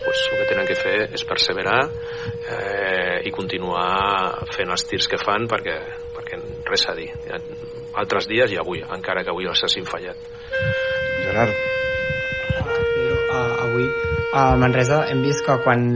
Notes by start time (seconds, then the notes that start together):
0.00 C5
1.04 A#4
10.50 C5
12.66 A#4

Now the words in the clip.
pues, el que tenen que fer és perseverar eh, i continuar fent els tirs que fan perquè, perquè res a dir altres dies i avui, encara que avui els hagin fallat. Gerard. Pedro, uh, avui. Al Manresa hem vist que quan